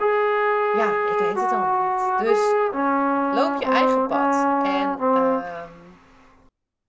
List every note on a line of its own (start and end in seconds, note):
0.00 1.35 G#4
1.35 2.26 F#4
2.26 2.71 G#4
2.72 3.63 C#4
3.64 4.10 C4
4.10 4.98 C#4
4.98 5.43 C4